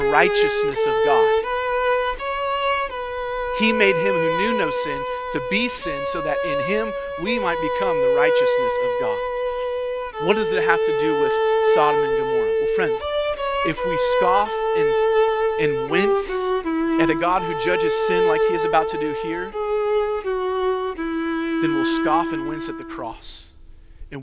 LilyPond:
\new Staff \with { instrumentName = "violin" } { \time 4/4 \tempo 4 = 83 gis'4 a'4 b'4 cis''4 | b'1 | cis''2 b'2~ | b'2 a'2~ |
a'2 d''8 cis''8 b'4 | a'2 g'8 fis'8 e'4 | a'2. gis'4 | fis'4 e'2. | }